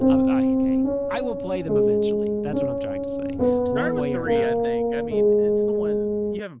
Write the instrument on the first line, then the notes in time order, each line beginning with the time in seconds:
tuba
0.00 C4
0.84 C#4
1.68 G#3
2.52 C#4
3.39 B3
4.26 A#3
5.10 G#3